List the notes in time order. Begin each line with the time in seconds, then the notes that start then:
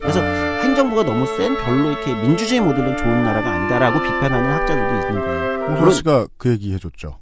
0.00 D4 A4 D5 F5
0.83 A3 C#5 E5
2.56 D4 D5 F5
3.22 G5
3.40 F4 A5
3.86 C4
4.27 B3 G4 G5
5.11 C4 C5 E5
5.59 A#4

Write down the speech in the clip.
그래서 아, 행정부가 너무 센 별로 이렇게 민주주의 모델은 좋은 나라가 아니다라고 비판하는 학자들도 있는 거예요. 물론- 씨가 그 얘기 해줬죠.